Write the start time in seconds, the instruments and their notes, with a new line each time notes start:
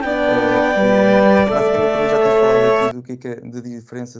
0.00 cello B3, horn D4, violin D5, clarinet G5
0.75 cello G3, horn B4
1.47 cello A3, horn A4, clarinet E5
2.21 violin C#5